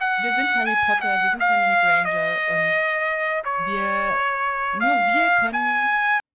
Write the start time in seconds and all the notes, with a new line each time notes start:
0.00 F#5
0.65 G#5
1.01 F#5
1.39 F5
2.05 D#5
3.44 C#5
4.80 F5
5.52 G#5